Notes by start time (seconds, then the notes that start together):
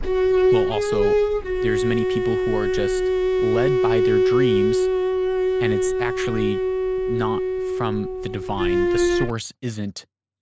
0.04 F#4
0.71 G#4
1.43 F#4
8.57 F4